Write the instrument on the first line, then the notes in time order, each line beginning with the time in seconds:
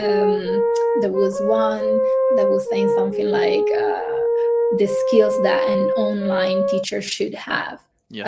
horn
0.00 G#4
0.44 A#4
1.12 C5
1.32 C#5
1.77 C5
2.65 A#4
3.09 G#4
3.97 A#4
4.84 C5
6.18 C#5